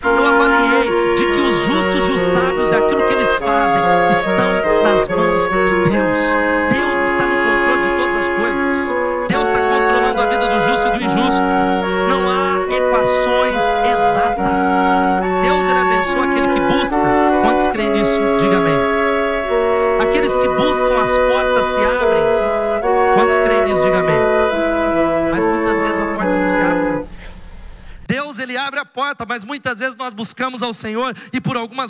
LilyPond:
<<
  \new Staff \with { instrumentName = "flute" } { \time 4/4 \tempo 4 = 71 ais'4 cis''2 dis''4 | f''4 dis''4 cis''8 ais'8 c''4 | cis''2. fis''4 | f''4 fis''4 cis''4 dis''4 |
f''4 fis''4 a''4 gis''4 | fis''4 e''2. | dis''2 e''4 fis''8 e''8 | dis''4 e''4 cis''4 b'4 | }
  \new Staff \with { instrumentName = "oboe" } { \time 4/4 f'4 ais'2~ ais'8 c''8 | cis''4. c''8 cis''4 gis'4~ | gis'2. cis''4 | b'4 ais'2 b'4~ |
b'4 ais'4 cis''4. b'8 | a'8 b'8 cis''2. | b'2. cis''4 | b'2 a'4 gis'4 | }
  \new Staff \with { instrumentName = "clarinet" } { \time 4/4 cis'4 f'4 fis'2 | gis'4 ais'8 gis'16 fis'16 gis'8 fis'16 f'16 dis'4 | f'2. fis'4 | gis'4 cis'4 fis'2 |
gis'4 cis'4 fis'4 f'4 | fis'4 gis'2 fis'4~ | fis'2 gis'4 fis'4~ | fis'4 e'2 d'4 | }
  \new Staff \with { instrumentName = "bassoon" } { \time 4/4 ais4. gis8 fis8 f8 dis4 | cis8 f8 fis8 dis8 f8 fis8 gis4 | cis2 cis'8 b8 a4 | gis4 fis2 b4 |
gis4 fis2 cis'4 | d'4 cis'2 ais4 | b2 ais8 gis8 ais4 | b8 a8 gis8 e8 a8 gis8 fis8 f8 | }
>>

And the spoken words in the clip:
Eu avaliei de que os justos e os sábios e aquilo que eles fazem estão nas mãos de Deus. Deus está no controle de todas as coisas. Deus está controlando a vida do justo e do injusto. Não há equações exatas. Deus ele abençoa aquele que busca. Quantos creem nisso? Diga amém. Aqueles que buscam as portas se abrem. Quantos creem nisso? Diga amém. Mas muitas vezes a porta não se abre, meu irmão. Deus ele abre a porta, mas muitas vezes nós buscamos ao Senhor e por algumas